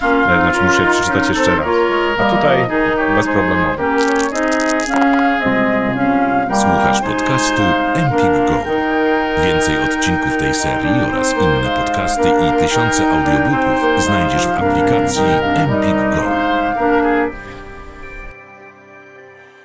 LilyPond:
<<
  \new Staff \with { instrumentName = "flute" } { \time 4/4 \tempo 4 = 111 f''4 ais'4. c''8 cis''4 | dis''4. cis''8 c''4 ais'8 cis''8 | dis''4 f''4 dis''4 f''4 | g''4 gis''4 f''2 |
g''1~ | g''4. f''2 g''8~ | g''2 f''2 | g''8 f''8 dis''4 f''2 | }
  \new Staff \with { instrumentName = "oboe" } { \time 4/4 f'2~ f'8 a'8 ais'4~ | ais'4 gis'8 g'8 gis'4 g'4 | gis'1 | ais'4 c''2 ais'4~ |
ais'1~ | ais'8 c''2 ais'4.~ | ais'4 c''2 ais'4~ | ais'2 c''4 ais'8 gis'8 | }
  \new Staff \with { instrumentName = "clarinet" } { \time 4/4 cis'8 dis'8 f'4 dis'4 f'4 | ais4 dis'2 cis'4 | dis'4 cis'4 gis4 cis'4 | ais4 dis'2 d'4 |
dis'1~ | dis'2~ dis'8 d'4 dis'8~ | dis'2. d'4 | dis'8 d'8 dis'2 d'4 | }
  \new Staff \with { instrumentName = "bassoon" } { \time 4/4 ais8 c'8 cis'8 dis'8 cis'8 c'8 ais8 gis8 | g8 f8 dis4 gis4 ais4 | c'4 cis'4 c'4 cis'4 | g4 gis2 ais4 |
dis2.~ dis8 dis'8 | d'8 c'8 ais8 gis4 ais4 dis8 | dis'8 d'8 c'8 ais8 gis8 f8 ais4 | dis4 g4 gis4 ais4 | }
>>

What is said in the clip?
E, Znaczy muszę przeczytać jeszcze raz. A tutaj bezproblemowo. Słuchasz podcastu Empik Go. Więcej odcinków tej serii oraz inne podcasty i tysiące audiobooków znajdziesz w aplikacji Empik Go.